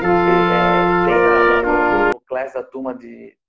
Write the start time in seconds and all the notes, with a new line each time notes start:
0.00 F3 F4 A4 F5
1.07 A#3 A#4 D5
1.61 D4 F4 A#4
1.90 G#3